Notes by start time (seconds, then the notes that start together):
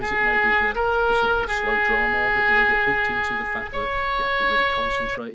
0.00 G#4
0.75 A#4
1.47 G#4
3.72 C#5